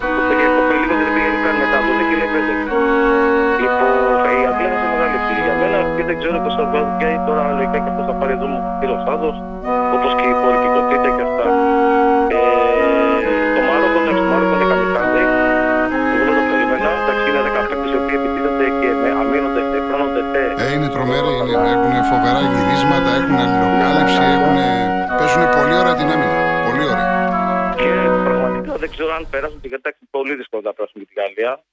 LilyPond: <<
  \new Staff \with { instrumentName = "flute" } { \time 4/4 \tempo 4 = 67 b'2. cis''4 | dis''2 cis''2~ | cis''2~ cis''8. dis''4~ dis''16~ | dis''8 e''16 fis''4 dis''4 b'4 cis''16~ |
cis''8. dis''4 gis''2 f''16~ | f''1 | fis''4 gis''4 fis''2 | dis''4 cis''2 b'4 | }
  \new Staff \with { instrumentName = "oboe" } { \time 4/4 fis'4 gis'2 fis'4~ | fis'4 gis'2 fis'4~ | fis'1~ | fis'2~ fis'8. gis'4 ais'16~ |
ais'8. fis'4 gis'4 c''4 cis''16~ | cis''1~ | cis''4 b'4 ais'2 | fis'4 gis'4 fis'8 e'8 dis'4 | }
  \new Staff \with { instrumentName = "clarinet" } { \time 4/4 dis'2 e'8 dis'8 cis'4 | b2. ais4~ | ais2~ ais8. b4~ b16~ | b8. cis'4 b8 cis'8 dis'8 e'8.~ |
e'16 fis'8 dis'2 gis'4~ gis'16~ | gis'1 | cis'1 | b2 ais4 fis4 | }
  \new Staff \with { instrumentName = "bassoon" } { \time 4/4 b4 gis2 ais4 | b4 gis4 e4 fis4~ | fis2~ fis8. b4~ b16~ | b8. ais4 b4 gis4 fis16~ |
fis8. b,4 c'4 gis4 cis'16~ | cis'2.~ cis'8 b8 | ais8 gis8 fis8 f8 fis2 | b4 e4 fis4 b,4 | }
>>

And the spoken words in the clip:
Που πήγε λίγο και δεν πήγε καν μετά να το δει και λέει παίζεται. Λοιπόν, η Αγγλία θα είναι μεγάλη ευκαιρία για μένα και δεν ξέρω και ο Γκέι τώρα λογικά και αυτός θα πάρει δρόμο όπως πήρε ο Σάδος, όπως και η υπόλοιπη κοτήτα και αυτά. Ε, το Μαρόκο, εντάξει, το Μαρόκο είναι καμικάζι. Εγώ δεν το περίμενα. Εντάξει, είναι 10 παίκτες οι οποίοι επιτίθενται και με αμήνονται σε χρόνο τετέ. Ε, είναι τρομεροί, είναι. έχουν φοβερά γυρίσματα, έχουν αλληλοκάλυψη, έχουν, παίζουν πολύ ωραία την άμυνα. Πολύ ωραία. Και πραγματικά δεν ξέρω αν περάσουν την κατάξη πολύ δύσκολο να περάσουν και τη Γαλλία